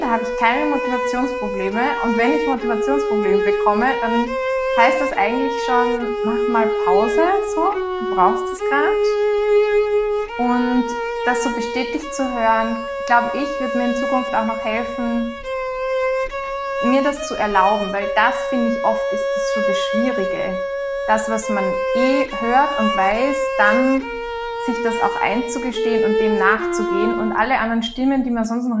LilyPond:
\new Staff \with { instrumentName = "violin" } { \time 4/4 \tempo 4 = 70 b'2 ais'4 gis'4~ | gis'8 ais'8 c''4 ais'4 gis'4~ | gis'4 fis'4 gis'2 | ais'2 cis''2~ |
cis''2 c''4 cis''4 | dis''4 cis''2.~ | cis''4 c''4 cis''4 c''4 | ais'2 a'4 f'4 | }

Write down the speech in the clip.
Da habe ich keine Motivationsprobleme. Und wenn ich Motivationsprobleme bekomme, dann heißt das eigentlich schon, mach mal Pause, so, du brauchst es gerade. Und das so bestätigt zu hören, glaube ich, wird mir in Zukunft auch noch helfen, mir das zu erlauben, weil das finde ich oft ist das so das Schwierige das, was man eh hört und weiß, dann sich das auch einzugestehen und dem nachzugehen und alle anderen Stimmen, die man sonst noch